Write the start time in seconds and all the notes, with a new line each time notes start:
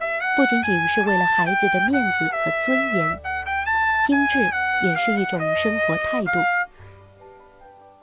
0.00 E5
0.20 F#5
0.63 G#5
1.06 A5
1.46 G5
1.92 F#5
2.32 E5
3.23 F#5
3.45 G5
3.66 A5
4.10 G#5
4.52 F#5
4.95 F5
5.17 F#5
5.38 D#5
6.26 F5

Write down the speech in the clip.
不仅仅是为了孩子的面子和尊严，精致也是一种生活态度。